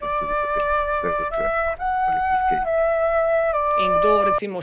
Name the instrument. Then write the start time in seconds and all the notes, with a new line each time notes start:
flute
0.00 D5
1.30 E5
1.78 F#5
2.65 E5
3.53 D5